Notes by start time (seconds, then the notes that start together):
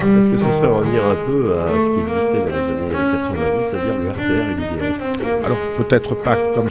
0.00 G3
0.41 D#3
0.83 G#3
1.67 A3
2.07 A#3
2.49 C4
2.92 C#4
3.35 A#3
3.73 C4
4.17 D4
4.58 D#4
4.79 D4
4.99 C4
5.22 A#3
5.41 G#3
6.25 A#3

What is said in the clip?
Est-ce que ce serait revenir un peu à ce qui existait dans les années 90, c'est-à-dire le RPR et l'UDF Alors peut-être pas comme